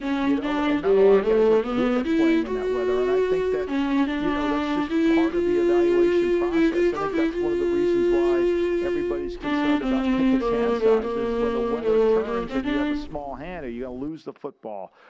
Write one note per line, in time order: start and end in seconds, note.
0.01 0.41 C#4
0.41 0.82 D4
0.83 1.23 G3
1.23 1.63 A3
1.63 2.04 B3
2.04 2.45 E4
2.46 3.67 F#4
3.67 4.06 C#4
4.06 4.88 D4
4.90 5.31 E4
5.32 6.52 F4
6.52 6.72 E4
6.73 6.93 F4
6.95 7.13 G4
7.13 7.32 E4
7.32 9.36 F4
9.43 9.81 D4
9.81 10.40 C4
10.40 10.81 A#3
10.81 11.01 A3
11.03 11.83 A#3
11.83 12.23 A3
12.26 12.47 A#3
12.49 12.63 C4
12.63 13.04 D4